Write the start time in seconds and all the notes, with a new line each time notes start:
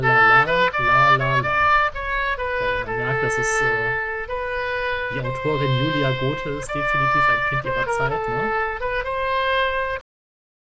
0.02 A4
0.46 B4
0.72 D5
1.19 C#5
1.43 D5
1.94 C#5
2.37 B4
2.86 A4
4.28 B4
5.23 C5
6.68 D5
7.64 C5
7.86 A#4
8.09 A4
8.80 B4
9.03 C5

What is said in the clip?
la, la, la, la, la. Okay, man merkt, dass es äh, die Autorin Julia Gothe ist definitiv ein Kind ihrer Zeit, ne?